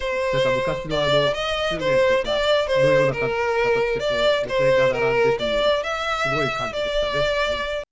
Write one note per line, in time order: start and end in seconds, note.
0.00 0.88 C5
0.90 1.34 D5
1.34 1.78 D#5
1.79 2.24 C5
2.24 2.67 D5
2.67 3.12 C5
3.13 3.99 A#4
3.99 4.44 D5
4.48 4.93 C5
4.93 5.38 A#4
5.39 5.83 D5
5.83 6.72 E5
6.72 7.84 D5